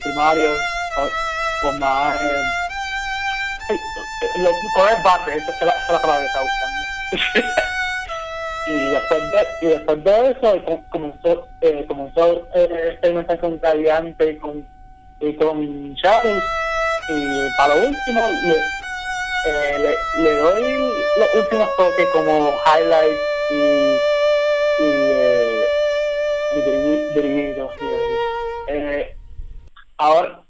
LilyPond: \new Staff \with { instrumentName = "violin" } { \time 4/4 \tempo 4 = 67 f''4 e''4 f''4 g''4 | a''2 g''2 | fis''4 e''2 fis''4~ | fis''1~ |
fis''2 e''4 fis''4 | g''4 fis''4 e''4 d''4 | cis''4 d''2.~ | d''2. ais'4 | }